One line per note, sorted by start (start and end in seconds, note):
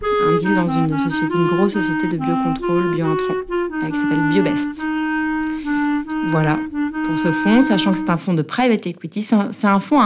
0.01 0.42 G#4
0.42 0.64 D#4
0.65 0.87 C4
0.88 1.09 C#4
1.09 1.29 D#4
1.29 1.71 F4
1.71 2.14 D#4
2.16 2.59 C4
2.59 3.00 F4
3.00 3.43 F#4
3.48 3.69 F4
3.69 3.88 D#4
3.88 4.75 D4
4.76 5.62 D#4
5.62 6.04 D4
6.04 6.68 D#4
6.69 6.90 D4
6.90 8.17 D#4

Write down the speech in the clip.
un deal dans une société, une grosse société de biocontrôle biointrant euh, qui s'appelle BioBest. Voilà pour ce fonds, sachant que c'est un fonds de private equity, c'est un, fonds à